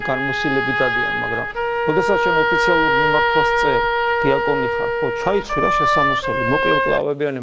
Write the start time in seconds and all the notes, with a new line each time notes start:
0.00 G#4
1.54 A#4
5.48 D5
6.22 C5